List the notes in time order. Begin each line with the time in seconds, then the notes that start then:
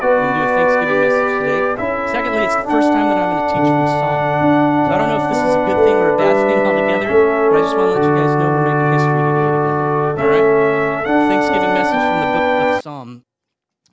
0.00 B3 F#4 B4 D5
0.86 G4
1.77 C#4 E4 A4 E5
2.63 D4 F#5
3.55 D3
4.40 D4
4.86 C#4
5.29 B3 B4
5.75 A3
6.18 G3 E5
7.08 A3 C#4 A4
7.52 D5
7.94 D3 F#4
10.16 A3 C#4 E5
11.04 D4 F#5
11.47 C#4
11.91 B3 B4 G5